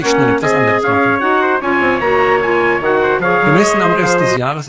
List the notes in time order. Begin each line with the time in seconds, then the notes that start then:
0.00 A#3 C#4 C#5 F#5
0.40 C4 G#4 D#5 G#5
0.82 C#4 C#5 F5
1.19 D#4 F#4 F#5
1.42 C5
1.61 C#4 F4 C#5 G#5
1.80 C4
2.00 A#3 F#4 A#5
2.41 F4 G#5
2.80 D#3 F#4 F#5
3.01 C5
3.18 F3 G#4 C#5 F5
3.41 F#3
3.59 G#3 D#5
3.81 C5
4.00 F3 F5
4.19 F#4 D#5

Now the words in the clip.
ich schnell etwas anderes machen. Gemessen am Rest des Jahres